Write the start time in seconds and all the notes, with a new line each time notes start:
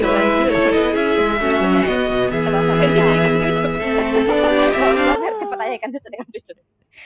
0.00 G#3 E4 B4 E5
0.48 A3 A4 C#5
0.72 B3 D#5
0.91 C#4 G#4 E5
1.17 G#3
1.39 A3 C#4 F#4
1.59 F#3
1.85 B3 D#5
2.10 B2
2.30 E3 G#4 E5
3.77 A3 C4 A4
4.26 B3 D4 D5
4.49 G4
4.72 C4 E5
4.95 D4 F5